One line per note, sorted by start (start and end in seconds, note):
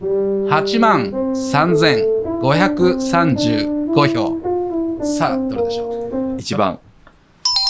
0.01 1.11 G3
1.11 1.67 C4
1.68 2.23 A3
2.24 2.50 E4
2.50 2.78 D4
2.79 3.34 C4
3.35 3.87 D4
3.87 4.42 E4
4.43 4.70 F4
4.70 4.97 E4
4.99 5.26 D4
5.26 5.54 C4
5.55 6.10 A#3
6.11 6.39 C4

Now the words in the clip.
8万3535票。さあ、どれでしょう？一番。